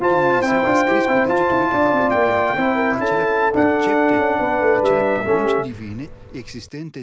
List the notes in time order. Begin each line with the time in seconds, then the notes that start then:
0.00 F4 C5 A5
0.41 C4 E4 G5
0.65 D4 F4
0.86 E4 G4
1.07 C4 E4
1.27 F4 A5
1.49 E4
1.71 D4 D5
1.92 C4
2.10 A#3 G5
2.56 C4 E4 C5
2.75 A#4
2.98 C#4 A4 A5
3.52 D4 F#5
4.17 C#4
4.39 B3 B4
4.60 A3
4.82 G3 E5
5.24 A3 C#4 A4
5.43 G4